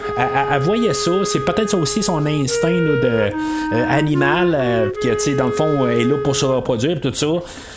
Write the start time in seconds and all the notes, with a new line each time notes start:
0.00 G#4
2.47 A#4
3.29 D#4
4.11 F4
4.55 F#4
4.92 G#4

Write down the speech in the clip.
elle, voyait ça, c'est peut-être aussi son instinct de, animal, que, dans le fond, elle est là pour se reproduire, tout ça.